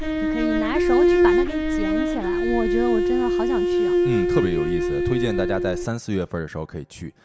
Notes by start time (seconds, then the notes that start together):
0.00 D#4
0.73 F4
1.47 D#4
2.21 F4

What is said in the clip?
你可以拿手去把它给捡起来，我觉得我真的好想去啊！嗯，特别有意思，推荐大家在三四月份的时候可以去。